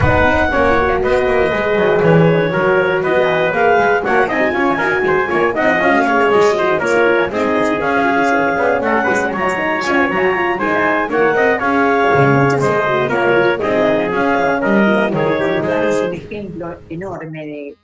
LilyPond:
<<
  \new Staff \with { instrumentName = "clarinet" } { \time 4/4 \tempo 4 = 119 fis''2 dis''2 | cis''2 dis''4 f''4 | fis''8 gis''2~ gis''8 fis''8 f''8~ | f''8 dis''4 cis''4 dis''4 f''8~ |
f''4. fis''4 ais''4 gis''8 | ais''4 gis''4 fis''4 f''4~ | f''4 dis''4 cis''4 dis''4 | f''4 dis''4 cis''4 c''4 | }
  \new Staff \with { instrumentName = "trumpet" } { \time 4/4 b'4 cis''4 b'2~ | b'4 ais'4 b'2 | cis''8 dis''8 cis''8 ais'8 c''8 cis''8 dis''4 | cis''4 c''8 ais'4 gis'4.~ |
gis'4. a'8 b'8 cis''4.~ | cis''4 c''4 cis''8 dis''8 cis''4~ | cis''4 c''4 ais'4 gis'4~ | gis'4 ais'4 gis'8 g'8 gis'4 | }
  \new Staff \with { instrumentName = "horn" } { \time 4/4 dis'4 cis'8 fis'4. gis'4~ | gis'4 fis'2 gis'4 | fis'8 dis'8 f'8 fis'4 f'8 dis'8 f'16 fis'16 | gis'4 fis'8 f'4 dis'4 cis'8~ |
cis'2~ cis'8. fis'16 dis'8 f'8 | fis'8 f'8 dis'4 ais'4 gis'4~ | gis'4. fis'8 f'4 dis'4 | cis'4. ais8 dis'2 | }
  \new Staff \with { instrumentName = "double bass" } { \time 4/4 b4 ais4 b8 ais8 gis8 fis8 | e4 fis4 b4 ais8 gis8 | ais8 c'8 cis'8 dis'8 gis8 ais8 c'8 cis'8~ | cis'8 gis4 ais4 c'4 cis'8~ |
cis'4 b8 a8 gis8 fis4 cis'8 | fis4 gis4 ais8 c'8 cis'4 | cis4 gis4 ais4 c'4 | cis'4 g4 dis4 gis4 | }
>>